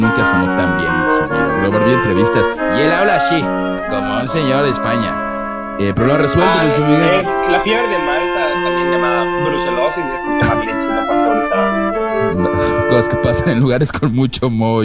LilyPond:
<<
  \new Staff \with { instrumentName = "flute" } { \time 4/4 \tempo 4 = 141 ais'2 c''4 cis''4 | c''4 cis''4 dis''4 f''4 | dis''2 cis''2~ | cis''2 e''2 |
f''4 g''4 a''2~ | a''1~ | a''4. g''8 f''4 e''4~ | e''4 d''2. | }
  \new Staff \with { instrumentName = "oboe" } { \time 4/4 f'4 fis'2 f'8 g'8 | a'4 ais'4 gis'2 | ais'4 gis'8 fis'8 e'2~ | e'2 cis''2 |
d''4 c''2.~ | c''1 | d''4 e''4. d''4. | cis''4 a'2. | }
  \new Staff \with { instrumentName = "clarinet" } { \time 4/4 cis'2 dis'4 cis'8 dis'8 | f'2 dis'4 cis'4~ | cis'4 c'4 gis2~ | gis2 gis'4 a'4~ |
a'4 g'4 f'2~ | f'1~ | f'4 e'4 f'8 a'8 ais'8 e'8 | a'8 g'8 f'2. | }
  \new Staff \with { instrumentName = "bassoon" } { \time 4/4 ais8 gis8 fis4 f8 dis8 ais,4 | f4 ais4 c'4 cis'4 | fis4 gis4 cis2~ | cis2 cis'4 a4 |
d'4 e'4 f'2 | f2. f'4 | d'4 cis'4 d'4 g4 | a4 d2. | }
>>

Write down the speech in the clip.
nunca sonó tan bien en su vida, porque vi entrevistas y él habla así, como un señor de España. Eh, problema resuelto, ah, Miguel. Es, la fiebre de Malta, también llamada brucelosis, es por tomar leche no pasteurizada. Cosas que pasan en lugares con mucho moho